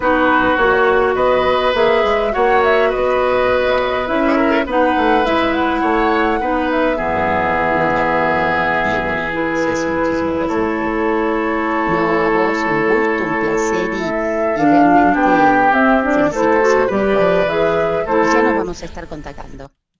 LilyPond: <<
  \new Staff \with { instrumentName = "flute" } { \time 4/4 \tempo 4 = 103 b'4 cis''4 dis''4 e''4 | fis''8 e''8 dis''2 e''4 | fis''4 e''8 fis''2 e''8~ | e''1 |
b'2 cis''2~ | cis''1 | e''4 f''4 g''4 e''8 d''8 | c''4 d''4 e''4 c''4 | }
  \new Staff \with { instrumentName = "oboe" } { \time 4/4 fis'2 b'2 | cis''4 b'2~ b'8 ais'8 | b'2 cis''4 b'4 | gis'1~ |
gis'2 a'2~ | a'1~ | a'2 g'2 | a'4 b'2 a'4 | }
  \new Staff \with { instrumentName = "clarinet" } { \time 4/4 dis'4 fis'2 gis'4 | fis'2. e'4 | dis'4 e'2 dis'4 | b1 |
e'1~ | e'1~ | e'4 d'2 c'8 d'8 | e'8 fis'8 g'4 gis'4 e'4 | }
  \new Staff \with { instrumentName = "bassoon" } { \time 4/4 b4 ais4 b4 ais8 gis8 | ais4 b2 cis'4 | b8 a8 gis4 a4 b4 | e1~ |
e2 a2~ | a1~ | a4 d'4 b4 c'4 | a4 g8 f8 e4 a4 | }
>>